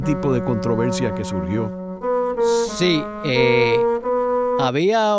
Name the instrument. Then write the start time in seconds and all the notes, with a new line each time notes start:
bassoon
0.01 F#3
2.00 B3
2.35 A#3
2.66 G#3
3.33 A#3
4.02 B3